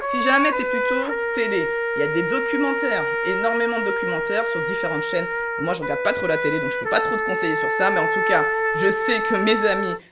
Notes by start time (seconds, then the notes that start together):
0.00 C#5
0.51 B4
1.08 A#4
5.81 B4
6.85 A4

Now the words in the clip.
Si jamais tu es plutôt télé, il y a des documentaires, énormément de documentaires sur différentes chaînes. Moi, je regarde pas trop la télé, donc je peux pas trop te conseiller sur ça, mais en tout cas, je sais que mes amis,